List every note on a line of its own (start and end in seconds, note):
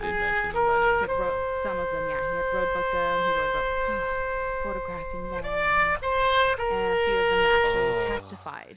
0.00 0.54 G#4
0.54 1.07 A#4
1.07 5.42 C5
5.42 5.97 D5
6.01 6.56 C5
6.58 8.20 A#4